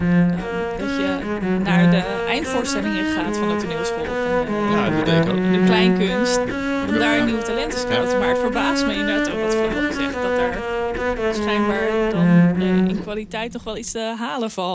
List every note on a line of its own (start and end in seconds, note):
0.00 0.39 F3
0.39 0.80 A#3
0.80 1.21 C#4
1.23 1.41 G#3
1.41 1.61 F#3
1.66 2.01 F3
2.01 2.42 A#3
2.45 2.65 C4
2.65 2.82 C#4
2.82 3.23 D#4
3.24 3.64 G#3
3.64 4.04 A#3
4.07 4.47 B3
4.47 4.87 G#3
4.87 5.05 D#3
5.05 5.26 E3
5.26 6.07 F#3
6.07 6.48 B3
6.50 6.88 C#4
6.88 7.29 D4
7.29 7.70 A#3
7.72 8.53 B3
8.53 8.94 C#4
8.94 9.31 D4
9.31 9.71 A3
9.73 9.93 D4
9.94 10.13 C#4
10.13 10.53 B3
10.54 10.94 A#3
10.97 11.17 B3
11.17 11.34 A3
11.34 11.75 G#3
11.75 12.14 A3
12.14 12.55 F3
12.55 12.96 F#3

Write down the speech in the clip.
ehm, dat je naar de eindvoorstellingen gaat van de toneelschool, van de, Ja, dat deed ik ook. de kleinkunst. om daar gedaan. nieuwe talenten te scouten. Maar het verbaast me inderdaad, ook wat Flo ook zegt, dat daar schijnbaar dan eh, in kwaliteit nog wel iets te halen valt.